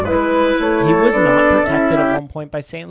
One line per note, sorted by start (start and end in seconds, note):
0.00 0.54 G#3
0.00 1.12 E4
0.00 0.85 B4
0.00 0.59 B4
0.59 1.11 A3
0.59 1.12 C#5
0.86 1.94 A4
1.11 1.63 B3
1.11 1.65 D4
1.11 1.64 D5
1.63 2.17 C#4
1.63 2.19 E4
1.63 2.18 E5
1.95 2.19 G4